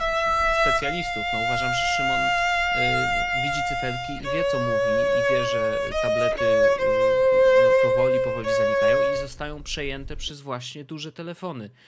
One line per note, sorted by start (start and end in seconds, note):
0.00 0.81 E5
0.81 4.19 F5
4.23 5.91 C#5
5.91 6.33 D#5
6.37 6.78 C#5
6.78 8.43 C5
8.43 9.28 C#5